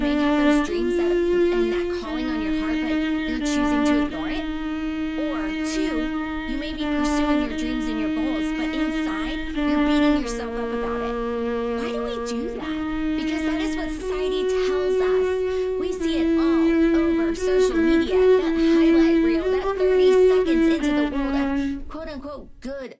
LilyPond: \new Staff \with { instrumentName = "viola" } { \time 4/4 \tempo 4 = 88 d'4 f'2 dis'4~ | dis'4 d'4 dis'2~ | dis'2 d'4 dis'4~ | dis'2 d'4 ais4~ |
ais2~ ais8 dis'4.~ | dis'8 fis'2. e'8~ | e'4. fis'8 e'8 fis'8 e'4~ | e'8 fis'16 g'16 fis'4 e'8 d'8 cis'4 | }